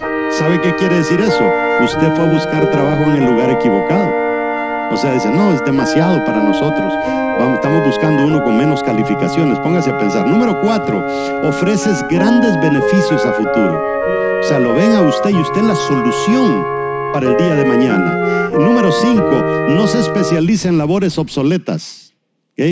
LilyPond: <<
  \new Staff \with { instrumentName = "trumpet" } { \time 4/4 \tempo 4 = 94 dis''2 f''4 g''4~ | g''4 f''2.~ | f''4 g''2. | gis''4 f''2.~ |
f''2~ f''8 fis''8 gis''4~ | gis''8 fis''8 f''8 dis''2~ dis''8 | cis''2. dis''4 | f''4 d''4 dis''2 | }
  \new Staff \with { instrumentName = "horn" } { \time 4/4 ais'1~ | ais'1~ | ais'2. c''4~ | c''4 gis'2.~ |
gis'1 | c''4 cis''2 c''4 | gis'2. c''8 ais'8 | gis'4 ais'2. | }
  \new Staff \with { instrumentName = "trombone" } { \time 4/4 g'2 d'4 dis'4~ | dis'4 d'2.~ | d'4 dis'2.~ | dis'4 cis'2.~ |
cis'2. dis'4 | gis'2 ais'4 gis'8 fis'8 | f'2. gis'4~ | gis'8 g'8 f'4 g'2 | }
  \new Staff \with { instrumentName = "tuba" } { \time 4/4 dis'2 ais4 dis8 f8 | g8 dis8 ais2.~ | ais4 dis'4 d'4 c'8 ais8 | gis4 cis'4 cis2~ |
cis4 cis'2 c'4 | gis4 cis'4 fis4 gis4 | cis2. gis4 | f4 ais4 dis2 | }
>>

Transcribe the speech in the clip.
¿Sabe qué quiere decir eso? Usted fue a buscar trabajo en el lugar equivocado. O sea, dicen, no, es demasiado para nosotros. Estamos buscando uno con menos calificaciones. Póngase a pensar. Número cuatro, ofreces grandes beneficios a futuro. O sea, lo ven a usted y usted la solución para el día de mañana. Número cinco, no se especializa en labores obsoletas.